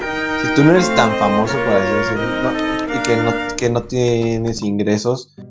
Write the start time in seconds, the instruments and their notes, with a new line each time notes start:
0.00 cello D#4, double bass D#4, trumpet A#4, violin G5
0.72 double bass A3, cello C4, trumpet C5, violin F5
1.09 violin D#5
1.45 double bass A#3, cello F4, trumpet A#4, violin C#5
2.15 double bass C4, cello D#4, violin D#5
2.53 trumpet A4
2.86 double bass A#3, cello D4, trumpet A#4, violin F5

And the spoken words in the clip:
si tú no eres tan famoso, por así decirlo, y que no, que no tienes ingresos